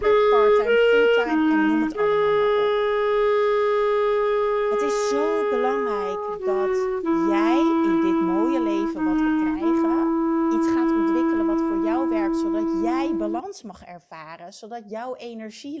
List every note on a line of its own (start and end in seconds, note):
0.01 0.64 G#4
0.64 1.26 A#4
1.26 1.89 D#4
1.94 6.38 G#4
6.38 7.02 F#4
7.02 8.94 E4
8.94 9.57 D#4
9.57 13.40 E4